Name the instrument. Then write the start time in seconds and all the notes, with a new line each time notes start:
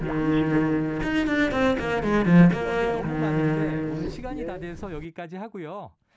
cello
0.00 D#3
1.02 D#4
1.27 D4
1.51 C4
1.79 A#3
2.03 G#3
2.25 F3
2.53 A#3
3.03 D#3